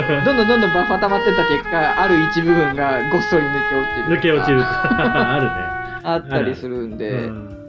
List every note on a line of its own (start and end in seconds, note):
0.00 1.08 G#4
1.08 1.62 A#4
1.64 2.45 G#4
2.46 2.73 G4
2.75 4.37 G#4
4.37 6.00 F#4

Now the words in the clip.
どんどんどんどんバッファ溜まってった結果、ある一部分がごっそり抜け落ちる。抜け落ちるあるね、あったりするんで、うん。